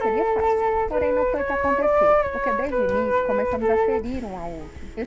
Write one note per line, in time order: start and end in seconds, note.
0.00 0.90 A4
0.91 1.36 B4
1.37 1.81 C#5
1.81 2.22 D5
2.22 2.67 C#5
2.70 3.59 B4
3.60 4.05 A4